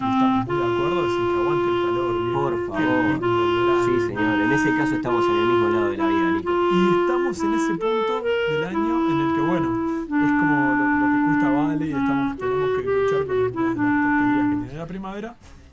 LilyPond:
\new Staff \with { instrumentName = "clarinet" } { \time 4/4 \tempo 4 = 131 c'4 f'2.~ | f'2 dis'4 f'4~ | f'4 dis'2 f'4~ | f'4 e'4 f'2 |
e'4 a'4 ais'4 e'4~ | e'2 d'2~ | d'2 cis'4 fis'4 | g'4 fis'8 e'8 d'2 | }